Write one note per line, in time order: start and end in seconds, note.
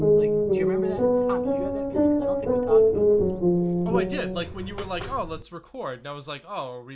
0.00 0.47 G#3
0.47 0.97 F#3
0.98 1.44 B3
1.44 1.94 C#4
1.95 2.20 D4
2.20 2.44 C#4
2.46 2.68 B3
2.68 2.92 A3
2.94 3.19 G#3
3.19 3.41 F#3
3.41 3.90 F3
3.91 4.40 F#3